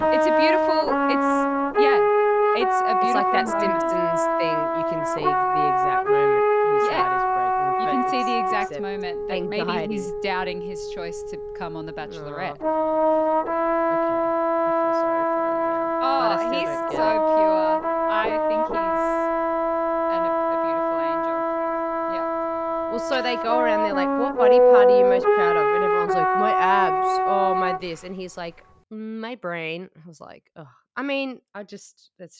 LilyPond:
\new Staff \with { instrumentName = "trombone" } { \time 4/4 \tempo 4 = 69 dis'4 cis'4 gis'4 fis'4 | e'2 fis'4 gis'4 | fis'2 gis'2~ | gis'2~ gis'8 dis'4 e'8~ |
e'2.~ e'8 dis'8~ | dis'8 e'8 dis'8 e'2~ e'8~ | e'2. dis'8 cis'8 | b4 gis'4 fis'2 | }